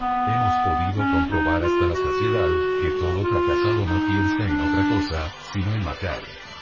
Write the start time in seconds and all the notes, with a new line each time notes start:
0.00 B3
0.95 C#4
1.28 D#4
1.60 F4
1.91 F#4
3.20 F4
3.83 D#4
4.44 D4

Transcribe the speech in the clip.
Hemos podido comprobar hasta la saciedad, que todo fracasado no piensa en otra cosa, sino en matar.